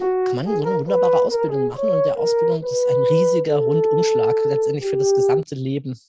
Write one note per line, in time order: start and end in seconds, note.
0.00 0.42 F#4
0.45 0.63 G#4
0.63 0.85 A#4
0.87 1.30 B4
1.30 1.49 A#4
1.49 1.71 G#4
1.75 2.16 C#5
2.16 2.59 A#4
2.62 3.47 B4
3.47 4.77 A4
4.80 5.43 G4